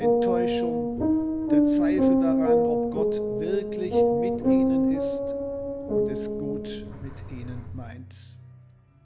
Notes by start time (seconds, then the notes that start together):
0.00 A#3
1.00 D#4
1.48 D4
1.98 C4
2.44 A#3
2.94 G#3
3.91 A#3
4.44 C4
4.92 C#4
5.89 G#3